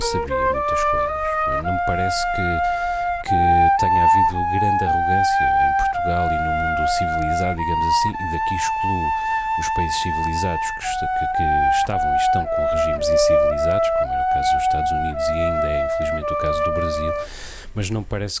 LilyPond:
\new Staff \with { instrumentName = "flute" } { \time 4/4 \tempo 4 = 111 ais'8 c''8 d''4 dis''4 f''4~ | f''2 g''4 a''4 | gis''4 g''2 f''4~ | f''2 ais''4 a''4~ |
a''1 | fis''4 g''4 fis''4 e''4 | d''4 e''4 fis''2 | e''2 d''2 | }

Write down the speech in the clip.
sabia muitas coisas. Não me parece que, que tenha havido grande arrogância em Portugal e no mundo civilizado, digamos assim, e daqui excluo os países civilizados que, que, que, estavam e estão com regimes incivilizados, como era o caso dos Estados Unidos e ainda é, infelizmente, o caso do Brasil, mas não parece